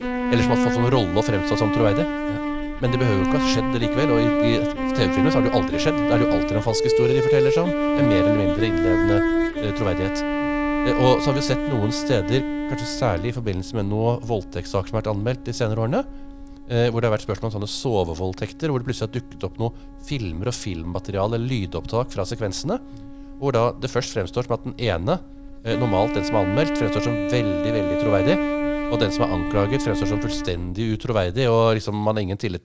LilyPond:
\new Staff \with { instrumentName = "viola" } { \time 4/4 \tempo 4 = 63 b4 d'2 c'4 | d'4 c'4 d'4 a'4 | d'4 e'4 d'2~ | d'2 cis'2~ |
cis'1~ | cis'1~ | cis'2. d'4~ | d'1 | }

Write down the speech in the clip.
Eller som har fått en rolle og fremstått som troverdig. Ja. Men det behøver jo ikke ha skjedd likevel. Og i, i TV-filmer så har det jo aldri skjedd. Da er det jo alltid en falsk historie de forteller seg om, med mer eller mindre innlevende eh, troverdighet. Eh, og så har vi jo sett noen steder, kanskje særlig i forbindelse med noen voldtektssaker som har vært anmeldt de senere årene, eh, hvor det har vært spørsmål om sånne sovevoldtekter, hvor det plutselig har dukket opp noen filmer og filmmateriale, lydopptak fra sekvensene, hvor da det først fremstår som at den ene, eh, normalt den som er anmeldt, fremstår som veldig, veldig troverdig, og den som er anklaget, fremstår som fullstendig utroverdig, og liksom man har ingen tillit